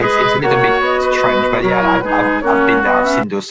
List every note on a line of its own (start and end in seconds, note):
0.00 0.40 G#3
0.00 0.40 G#4
0.00 0.42 B4
0.00 0.39 D#5
0.41 0.80 A#3
0.41 1.80 F#4
0.41 1.01 C#5
0.41 0.81 F#5
0.80 1.21 B3
0.80 1.62 D#5
1.01 1.62 B4
1.21 1.62 B2
1.62 2.03 F#3
1.62 2.03 A#4
1.62 2.00 C#5
1.80 2.01 E4
2.00 2.42 G#3
2.00 2.42 D#4
2.00 2.43 G#4
2.00 2.40 B4
2.41 2.82 A#3
2.41 2.83 C#4
2.41 3.23 F#4
2.41 2.81 C#5
2.83 3.23 B3
2.83 3.04 B3
2.83 3.04 D#5
3.04 3.23 C#4
3.04 3.23 E5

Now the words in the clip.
It's it's a little bit strange, but yeah, I've, I've I've been there. I've seen those.